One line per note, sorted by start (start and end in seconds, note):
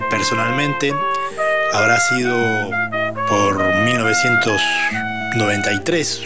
0.00 0.87 C5
0.89 1.34 C#5
1.37 1.76 D#5
1.76 2.21 F5
2.23 2.68 F#5
2.70 2.91 F5
2.91 3.13 D#5
3.15 3.56 C#5
3.56 4.01 D#5
4.02 4.47 F5
4.47 4.91 G#5
4.93 5.82 F#5